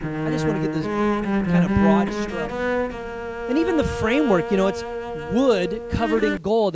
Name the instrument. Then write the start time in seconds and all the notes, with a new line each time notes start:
cello
0.02 D#3
0.82 G#3
1.24 G3
1.45 F3
1.66 G3
2.08 G#3
2.29 A#3
2.49 B3
2.90 A#3
5.97 D#4
6.19 D4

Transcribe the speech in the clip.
I just want to get this kind of broad stroke. And even the framework, you know, it's wood covered in gold.